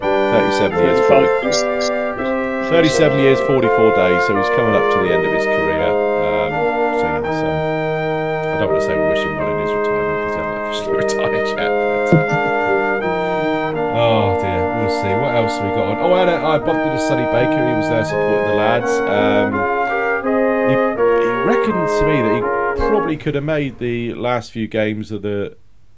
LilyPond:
<<
  \new Staff \with { instrumentName = "trumpet" } { \time 4/4 \tempo 4 = 83 g''4 f''2 e''4~ | e''4 f''4 d''4 dis''4 | f''2 g''2 | dis''4 c''2 dis''4 |
f''2 g''4 f''4~ | f''2. g''4~ | g''4 gis''4 fis''4 f''4 | dis''4 cis''4 c''4 ais'8 c''16 cis''16 | }
  \new Staff \with { instrumentName = "horn" } { \time 4/4 b'4 c''4 d''4 c''4~ | c''2 ais'2 | c''4 ais'2.~ | ais'4 gis'2 ais'4 |
c''4 ais'2.~ | ais'1~ | ais'4 c''4 ais'4 gis'8 ais'8 | c''4 f'8 g'8 gis'2 | }
  \new Staff \with { instrumentName = "trombone" } { \time 4/4 d'4 a'4 g'2~ | g'4 f'2 dis'4~ | dis'4 d'4 dis'2~ | dis'1~ |
dis'4 d'4 dis'4 d'4~ | d'2. dis'4~ | dis'2 cis'8 dis'8 f'8 g'8 | gis'4 ais'4 dis'4 f'8 cis'8 | }
  \new Staff \with { instrumentName = "tuba" } { \time 4/4 g4 a4 b4 c'4 | ais4 a4 ais8 gis8 g4 | gis4 ais4 dis2 | g4 gis2 g4 |
gis4. g8 f8 dis8 ais4~ | ais2. dis'4 | dis4 gis4 ais8 c'8 cis'4 | c'4 ais4 gis4 cis'8 ais8 | }
>>